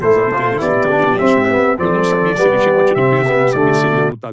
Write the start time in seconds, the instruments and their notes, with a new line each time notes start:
0.00 tuba A3, trombone E4, horn A4, trumpet C5
0.32 trombone F4
0.57 tuba B3, trombone E4, horn G4, trumpet D5
0.89 trombone D4
1.18 trombone C4, tuba C4, trumpet E5
1.48 trombone B3
1.76 tuba F3, trombone C4, horn A4, trumpet D5
2.37 tuba G3, trombone B3, horn G4
2.94 tuba C3, trombone C4, trumpet E5
3.26 trombone B3
3.52 tuba D3, trombone A3, trumpet D5
3.83 horn F#4